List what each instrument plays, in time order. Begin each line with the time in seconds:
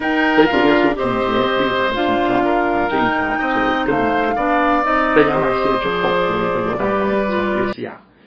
0.00 bassoon D#4, clarinet D#4, oboe A#4, flute G5
0.46 bassoon D4, clarinet F4, flute F5
0.93 bassoon C4, clarinet G4, oboe C5, flute D#5
1.94 bassoon D4, clarinet F4, flute F5
2.44 oboe A#4
2.89 bassoon D#4, clarinet D#4, flute G5
3.38 bassoon C4, oboe D#5
3.86 bassoon A3, oboe C5, flute F5
4.35 bassoon B3, clarinet D4, oboe D5
4.82 bassoon C4, clarinet D#4, flute D#5
5.31 clarinet G4, oboe C5
5.80 bassoon F3, clarinet G#4, flute D5
6.77 bassoon G3, clarinet G4, oboe B4
7.27 clarinet F4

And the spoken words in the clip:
所以主耶稣总结律法的总纲，把这一条作为根本之道。在亚玛谢之后，有一个犹大王叫约西亚，